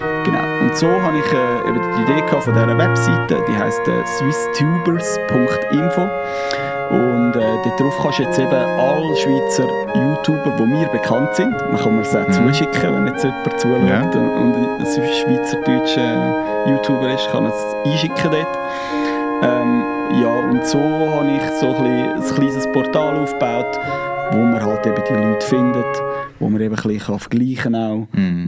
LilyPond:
<<
  \new Staff \with { instrumentName = "trumpet" } { \time 4/4 \tempo 4 = 73 dis''4 cis''4 c''4 ais'4 | cis''2 dis''4 f''4~ | f''4 ais''4 gis''4 ais''4 | gis''4. fis''8 f''2 |
g''4 gis''2 g''4 | gis''1~ | gis''4 g''2 dis''4 | f''2 dis''4 cis''4 | }
  \new Staff \with { instrumentName = "horn" } { \time 4/4 ais'2 a'4 f'4 | ais'2 c''4 cis''4~ | cis''2 c''4 cis''4~ | cis''4 c''4 gis'2 |
ais'4 gis'4 ais'2 | c''2 cis''4 ais'4~ | ais'2. gis'4~ | gis'4 cis''4 c''4 cis''4 | }
  \new Staff \with { instrumentName = "trombone" } { \time 4/4 fis'4 f'4. dis'8 cis'4 | f'2 gis'2~ | gis'4 fis'8 f'8 dis'4 ais4 | dis'8 cis'8 dis'4 cis'2~ |
cis'4 dis'4 ais4 dis'4~ | dis'2 f'2~ | f'4 dis'2. | cis'8 dis'8 f'8 fis'8 gis'2 | }
  \new Staff \with { instrumentName = "tuba" } { \time 4/4 dis4 ais4 f4 ais,4 | ais2 gis4 cis'4 | cis4 fis4 f4 g4 | gis2 cis4 cis'8 c'8 |
ais4 c'4 d'4 dis'4 | gis2 cis'4 d'4~ | d'4 dis'2 c'4 | cis'4 cis4 gis4 cis4 | }
>>